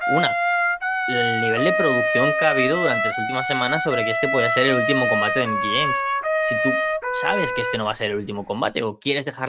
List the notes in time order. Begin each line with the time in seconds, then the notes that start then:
0.00 F5
0.80 F#5
1.55 D#5
2.73 E5
3.11 F#5
3.89 E5
4.66 D#5
5.44 C#5
6.23 D#5
7.02 B4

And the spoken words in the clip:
Una, el nivel de producción que ha habido durante las últimas semanas sobre que este puede ser el último combate de Mickey James. Si tú sabes que este no va a ser el último combate o quieres dejar